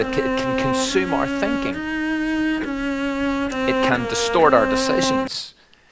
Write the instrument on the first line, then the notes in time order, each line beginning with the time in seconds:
cello
0.00 C4
0.88 C#4
1.74 D#4
2.64 C#4
3.50 C4
3.95 A#3
4.42 C4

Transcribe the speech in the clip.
It, it can consume our thinking, it can distort our decisions.